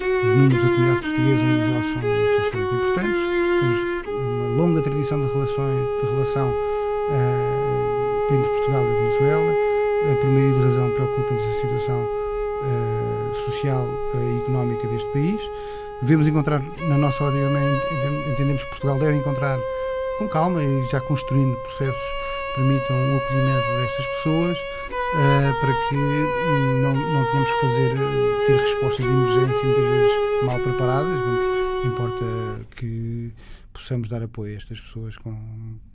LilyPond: \new Staff \with { instrumentName = "violin" } { \time 4/4 \tempo 4 = 59 fis'8 f'8 dis'4 gis'8 fis'8 f'4 | gis'1~ | gis'1~ | gis'1~ |
gis'8 cis''2 c''4.~ | c''4. cis''2~ cis''8~ | cis''8 b'8 ais'8 b'4 ais'4 gis'8~ | gis'8 fis'8 gis'4 fis'2 | }